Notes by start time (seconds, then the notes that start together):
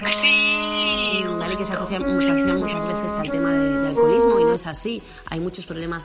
0.00 G#3
1.99 C#4
2.59 G#3
3.26 C#4
3.95 A#3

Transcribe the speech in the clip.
Sí. ¿Vale? Que se asocia, se muchas veces al tema de, de alcoholismo y no es así hay muchos problemas